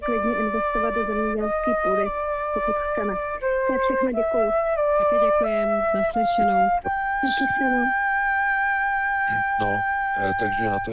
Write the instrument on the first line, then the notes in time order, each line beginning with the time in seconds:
flute
0.01 D5
1.38 D#5
2.04 D5
3.41 C5
4.13 E5
4.76 D5
5.43 E5
6.12 F5
6.83 G5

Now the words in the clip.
klidně investovat do zemědělské půdy pokud chceme. To je všechno, děkuju. Také děkujem, naslyšenou. Naslyšenou. No, takže na to